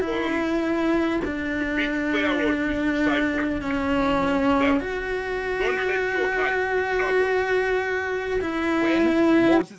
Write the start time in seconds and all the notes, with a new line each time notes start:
0.00 E4
1.24 D4
3.61 C#4
4.80 F#4
8.41 E4